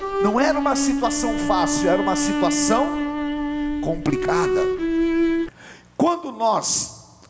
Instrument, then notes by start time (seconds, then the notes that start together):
viola
0.00 G4
0.37 C#4
1.02 D4
4.08 F#4
4.78 E4